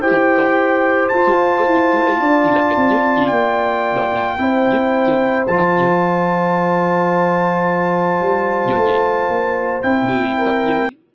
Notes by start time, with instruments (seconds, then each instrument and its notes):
0.00 tuba E4, trombone G4, horn C5, trumpet G5
1.08 trombone F4, tuba F4, trumpet A5
1.66 tuba E4
2.20 tuba D4, horn D5
2.76 tuba C4
3.26 tuba A#3, trumpet G5
4.37 tuba C4, trombone E4, horn C5
5.46 tuba F3, trombone F4, trumpet A5
8.20 tuba G3
8.75 tuba A3
9.28 tuba A#3
9.82 tuba C4, trombone E4, trumpet G5
10.37 horn A#4